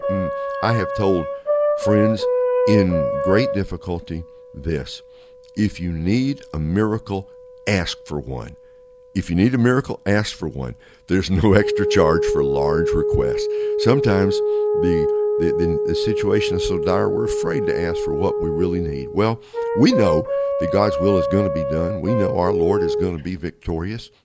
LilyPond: \new Staff \with { instrumentName = "horn" } { \time 4/4 \tempo 4 = 83 cis''2 d''8 cis''8 b'4 | cis''4 b'2.~ | b'1~ | b'1 |
gis'1~ | gis'1~ | gis'2. ais'8 c''8 | cis''2~ cis''8 c''8 gis'4 | }